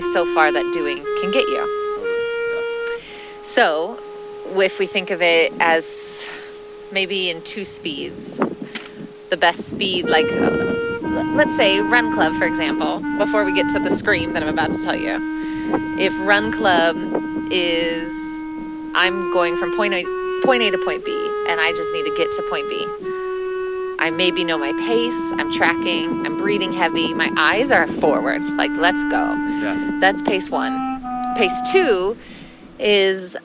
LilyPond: \new Staff \with { instrumentName = "clarinet" } { \time 4/4 \tempo 4 = 60 f'4 gis'4 ais'4 gis'4~ | gis'1~ | gis'2 ais'4 dis'4~ | dis'4 d'4 dis'2~ |
dis'2. f'4 | fis'4 gis'2 fis'4 | e'1 | d'2~ d'8 c'8 b4 | }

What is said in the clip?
so far that doing can get you. Totally. Yeah. So, if we think of it as maybe in two speeds, the best speed, like let's say Run Club, for example, before we get to the scream that I'm about to tell you. If Run Club is, I'm going from point A, point A to point B, and I just need to get to point B. I maybe know my pace, I'm tracking, I'm breathing heavy, my eyes are forward, like let's go. Yeah. That's pace one. Pace two is,